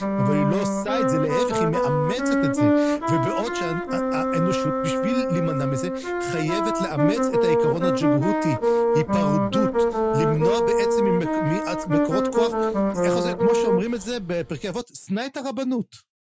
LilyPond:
\new Staff \with { instrumentName = "bassoon" } { \time 4/4 \tempo 4 = 139 g2 c'4 b8 a8 | b4 cis'4 d'4 e'4 | f'4 c'2.~ | c'2 f'4 e'4 |
d'8 c'8 ais4 c'8 d'8 dis'4 | ais4 g4 c'8 ais8 a4 | ais2 dis'4. d'8 | c'8 ais8 a8 g8 f4 ais4 | }